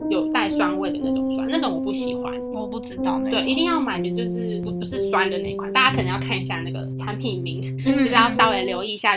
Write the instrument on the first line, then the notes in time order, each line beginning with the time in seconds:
tuba
0.00 D#4
0.50 D4
1.00 C4
1.98 B3
2.96 C4
3.93 F3
4.91 G3
5.87 C3
7.86 C4
8.34 B3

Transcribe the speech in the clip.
有带酸味的那种酸，那种我不喜欢。我不知道那对，一定要买的就是不不是酸的那一款。大家可能要看一下那个产品名，就是要稍微留意一下。